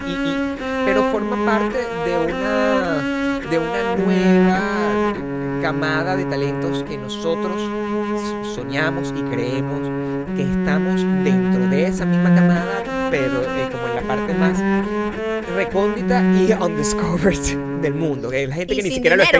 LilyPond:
\new Staff \with { instrumentName = "cello" } { \time 4/4 \tempo 4 = 105 cis'4 c'4 gis4 ais4 | c'4 cis'4 ais4 fis4 | gis4 cis2. | gis2. cis4~ |
cis2 fis2~ | fis4 f4 ais8 c'8 cis'8 c'8 | ais8 gis8 fis8 g8 gis8 a8 ais8 gis8 | fis4 gis4 cis2 | }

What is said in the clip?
y- y- pero forma parte de una, de una nueva eh, camada de talentos que nosotros soñamos y creemos que estamos dentro de esa misma camada, pero eh, como en la parte más recóndita y undiscovered del mundo, que la gente Y que ni siquiera lo está